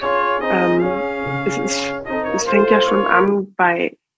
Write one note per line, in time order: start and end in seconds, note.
0.00 0.40 C#4
0.00 0.41 F4
0.00 2.05 G#4
0.00 0.40 C#5
0.40 0.82 C4
0.40 0.80 D#4
0.40 0.79 D#5
0.79 2.03 C#4
0.79 1.24 C#4
0.79 2.02 F5
1.25 1.64 C#3
1.64 2.05 C#4
2.04 2.29 C4
2.04 2.45 D#4
2.04 2.26 A4
2.04 2.23 D#5
2.23 2.49 A#3
2.23 2.45 A#4
2.23 2.44 C#5
2.45 2.86 A3
2.45 3.28 F4
2.45 3.07 C5
2.45 2.85 C5
2.85 3.27 A#3
2.85 3.26 C#5
3.07 3.28 A#4